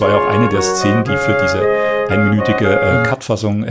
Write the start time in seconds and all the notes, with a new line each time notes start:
0.00 C#4 F4 G#4 C#5
0.52 F#3 F#4 A#4
0.79 C5 D#5
1.05 C#3 G#4 C#5 F5
1.57 G#3 C5 D#5
2.09 C#4 C#5 F5
2.37 F#4 C5 D#5
2.62 G#4 C#5 F5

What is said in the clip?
war ja auch eine der Szenen, die für diese einminütige äh, mhm. Cut-Fassung